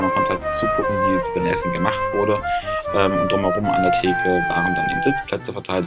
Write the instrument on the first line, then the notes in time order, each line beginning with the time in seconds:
flute
0.00 C5
0.41 D#5
0.82 C5
1.22 A#4
1.61 C5
2.41 F5
2.63 D#5
2.83 D5
3.40 D#5
3.62 F5
4.04 G5